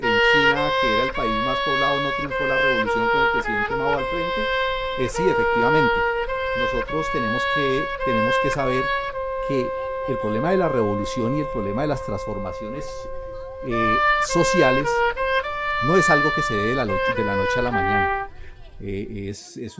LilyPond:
\new Staff \with { instrumentName = "oboe" } { \time 4/4 \tempo 4 = 105 ais'4 c''4 cis''2 | c''4 ais'4 gis'8 ais'8 c''4~ | c''4 ais'2 c''4 | cis''2 c''4 cis''4 |
c''1~ | c''1 | d''4 c''4 ais'8 c''8 d''4~ | d''4. c''8 b'4 g'4 | }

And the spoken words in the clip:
en China, que era el país más poblado, no triunfó la revolución con el presidente Mao al frente. Eh, sí, efectivamente nosotros tenemos que, tenemos que saber que el problema de la revolución y el problema de las transformaciones eh, sociales no es algo que se dé de la, de noche a la mañana. Eh, es,